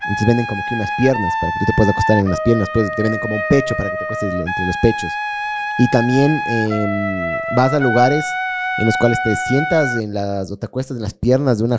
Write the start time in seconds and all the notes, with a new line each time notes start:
0.00 G#5
1.12 A5
2.25 D#5
4.45 G#5
6.69 E5
7.79 F#5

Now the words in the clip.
Entonces venden como que unas piernas para que tú te puedas acostar en unas piernas. Pues te venden como un pecho para que te acuestes entre los pechos. Y también em, vas a lugares en los cuales te sientas en las, o te acuestas en las piernas de una